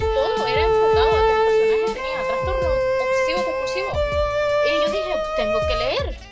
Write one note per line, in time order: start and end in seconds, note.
0.00 1.94 A4
1.96 3.93 C5
3.93 4.91 D5
4.91 5.90 D#5